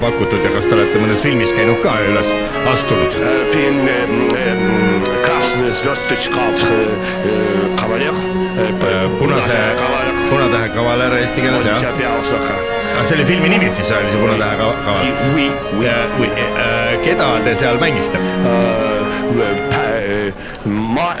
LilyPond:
<<
  \new Staff \with { instrumentName = "violin" } { \time 4/4 \tempo 4 = 96 ais'4 gis'4 cis''4 dis''4 | e''8 dis''8 cis''2 fis''4 | dis''8 f''8 fis''4 gis''4 ais''4~ | ais''2. gis''4~ |
gis''4 fis''2 f''4~ | f''4 dis''2 f''4~ | f''4 dis''2 f''4~ | f''4 dis''2 f''4 | }
  \new Staff \with { instrumentName = "violin" } { \time 4/4 f'2 ais'4 c''4 | cis''4 gis'4 fis'8 gis'8 ais'4 | b'4 cis''2.~ | cis''2 ais'4 dis''4 |
cis''4 dis''2 cis''4~ | cis''2 c''4 cis''4~ | cis''2 c''2 | ais'2 gis'2 | }
  \new Staff \with { instrumentName = "viola" } { \time 4/4 cis'8 dis'8 f'8 dis'8 f'4 dis'4 | gis'8 fis'8 e'8 dis'8 cis'4 fis'4~ | fis'4. b'8 f'4 fis'4~ | fis'1 |
f'4 dis'2 gis'4 | ais'2 gis'2~ | gis'2. f'8 dis'8 | cis'2 c'4 gis4 | }
  \new Staff \with { instrumentName = "cello" } { \time 4/4 ais8 c'8 cis'8 c'8 ais4 gis4 | cis4 cis'8 b8 ais8 gis8 fis4 | b4 ais8 b8 cis'4 fis4~ | fis2. b4 |
cis'4 c'2 cis'4 | ais8 gis8 fis4 gis4 cis4~ | cis4 gis2 a4 | ais8 gis8 fis4 gis4 cis4 | }
>>